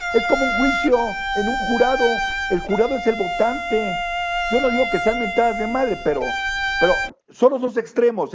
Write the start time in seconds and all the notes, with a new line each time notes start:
0.00 F5
0.92 G5
2.69 F5
6.20 G5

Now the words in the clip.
Es como un juicio en un jurado. El jurado es el votante. Yo no digo que sean mentadas de madre, pero, pero son los dos extremos.